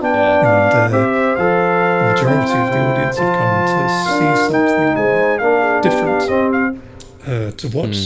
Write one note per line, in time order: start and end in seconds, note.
0.00 0.90 B3
0.00 0.90 D4
0.00 0.91 D5
0.00 0.44 G5
0.44 0.89 F5
0.90 1.35 C4
0.90 1.37 G4
0.90 4.04 C5
0.90 1.35 E5
1.35 2.25 F3
1.35 2.25 A4
1.35 2.25 F5
2.25 2.69 C4
2.25 2.47 E4
2.25 3.15 G5
2.47 2.69 F4
2.69 3.14 C3
2.69 3.14 E4
3.16 4.06 F3
3.16 4.51 F4
3.16 4.05 A5
4.05 4.48 D4
4.05 4.94 A#4
4.05 4.50 F5
4.48 4.92 D#4
4.48 5.41 D#4
4.48 4.95 G5
4.95 5.40 G#3
4.95 5.40 C5
4.95 5.38 G#5
5.38 5.83 A#3
5.38 6.27 D4
5.38 5.61 A#4
5.38 5.83 F5
5.61 5.81 G#4
5.81 6.28 B3
5.81 6.71 G4
5.81 6.06 G5
6.06 6.27 F5
6.27 6.72 C4
6.27 6.73 C4
6.27 6.50 D#5
6.51 6.74 F5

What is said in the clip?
Yeah. You know, the the majority of the audience have come to see something different, uh, to watch Mm.